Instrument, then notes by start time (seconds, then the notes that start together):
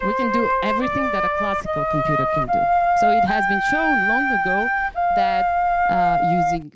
flute
0.00 C5
0.80 D5
1.64 D#5
2.47 F5
3.26 G5
4.94 F5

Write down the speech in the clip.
we can do everything that a classical computer can do. So it has been shown long ago that uh, using